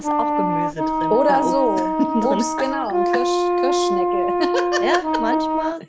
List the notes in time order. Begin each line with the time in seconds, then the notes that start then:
0.00 D4
0.72 D#4
2.87 F4
5.00 D#4